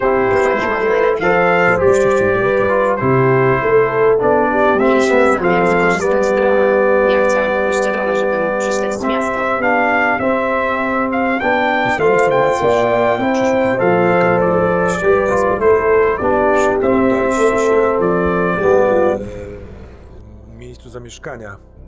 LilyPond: <<
  \new Staff \with { instrumentName = "trumpet" } { \time 4/4 \tempo 4 = 100 c''2 f''4 d''4~ | d''4 c''2 d''4 | e''4 f''4 d''2~ | d''2. e''4 |
f''4 e''4. f''8 g''4 | f''8 g''2~ g''8 f''4 | d''2 c''4 d''4 | e''2 d''2 | }
  \new Staff \with { instrumentName = "horn" } { \time 4/4 g'4 a'8 b'8 c''2 | b'4 g'4 a'4. g'8~ | g'4 a'4 g'2~ | g'1~ |
g'1 | c''4 d''4 c''2~ | c''4 b'4 a'4 g'4~ | g'4 a'2 g'8 f'8 | }
  \new Staff \with { instrumentName = "trombone" } { \time 4/4 e'2 a'4 g'4~ | g'8 f'8 e'2 d'4 | c'8 b8 c'4 b2~ | b2. c'4 |
d'4 c'2 d'4 | f'2 e'4 a'4~ | a'4 g'8 f'8 e'4 d'4 | c'2. b4 | }
  \new Staff \with { instrumentName = "tuba" } { \time 4/4 c'8 b8 a4 f4 g4~ | g4 c4 a4 b4 | c'4 f4 g2~ | g2. c'4 |
b4 c'2 b4 | a4 ais4 c'4 f4~ | f4 g4 a4 b4 | c'4 a4 f4 g4 | }
>>